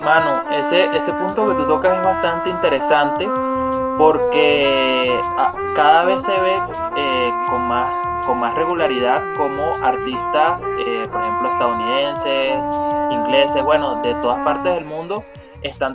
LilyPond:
\new Staff \with { instrumentName = "trombone" } { \time 4/4 \tempo 4 = 130 e'4 d'2 c'4 | e'2 d'4 c'4~ | c'4 b4 e'4 f'4 | g'4 c'8 f'4 e'8 f'4~ |
f'2. g'4~ | g'2 f'4 g'4 | f'2 e'4 d'4~ | d'2. cis'4 | }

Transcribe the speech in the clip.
Manu, ese, ese punto que tú tocas es bastante interesante porque ah, cada vez se ve eh, con, más, con más regularidad como artistas, eh, por ejemplo, estadounidenses, ingleses, bueno, de todas partes del mundo, están